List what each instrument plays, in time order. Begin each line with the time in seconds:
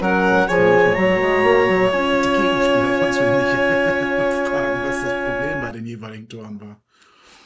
0.00 bassoon F#3, horn C#4, violin A#4, clarinet F#5
0.47 bassoon F3, horn G#4, violin C#5, clarinet G#5
0.93 bassoon F#3, horn F#4, clarinet A#5
1.21 bassoon G#3
1.43 bassoon A#3
1.68 bassoon F#3
1.91 bassoon C#4, horn F4, clarinet G#5